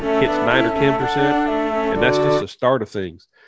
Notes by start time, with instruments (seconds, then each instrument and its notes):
0.00 cello A3, viola C#4, saxophone A4, flute E5
0.24 cello B3, viola D4
0.51 cello C#4, viola E4
0.73 cello A3, viola C#4
0.99 viola D4, cello D4, flute F#5
1.46 cello A3, flute E5
1.73 viola C#4
1.95 cello D3, viola F#4, flute D5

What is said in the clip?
hits nine or 10 percent. And that's just the start of things.